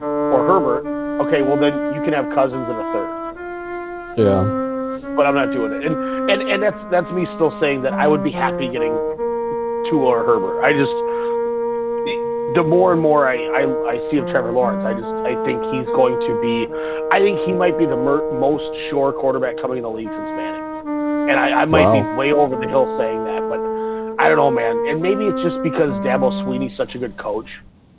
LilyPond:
\new Staff \with { instrumentName = "bassoon" } { \time 4/4 \tempo 4 = 72 d4 d'2 e'4 | f'4 c'4 cis'4 c'4 | gis4. g8 f8 dis8 ais4~ | ais1 |
dis4 f8 g8 a4 ais4 | dis1 | dis'4 d'4 dis'4 a4~ | a4 ais4 c'4 g4 | }